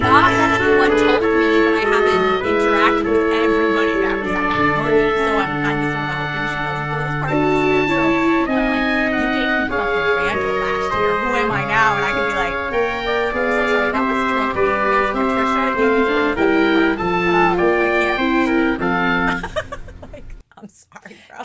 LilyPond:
<<
  \new Staff \with { instrumentName = "oboe" } { \time 4/4 \tempo 4 = 99 a'4. b'8 cis''4 dis''4 | e''4 cis''2 d''4 | e''4 fis''2. | a''2 gis''4 fis''4 |
f''4 dis''2 f''4~ | f''4 g''4 f''4 e''4 | d''4 e''4 f''4 g''4 | a''4 g''2 f''4 | }
  \new Staff \with { instrumentName = "trumpet" } { \time 4/4 e'4 fis'8 gis'8 a'2 | b'4 a'2.~ | a'1~ | a'4 cis''4 dis''2 |
cis''2 c''4 cis''4~ | cis''4. d''4. c''4 | b'4 c''2 ais'4 | a'4 d''4 c''8 ais'8 a'4 | }
  \new Staff \with { instrumentName = "viola" } { \time 4/4 cis'4 d'4 e'4 fis'4 | e'2. d'4~ | d'8 cis'8 d'2. | fis'4 e'4 dis'2 |
gis'4 ais'4 gis'2~ | gis'4 ais'4 gis'4 g'4~ | g'2 c'8 d'8 e'4 | f'2 e'4 c'4 | }
  \new Staff \with { instrumentName = "tuba" } { \time 4/4 a,4 a2 gis8 fis8 | gis4 a4. g8 fis8 d8 | a4 d2. | d'4 cis'4 c'2 |
cis'4 fis4 gis4 cis4 | cis'4 ais4 b4 c'4 | g4 c'4 a4 g4 | f4 ais4 c'4 f4 | }
>>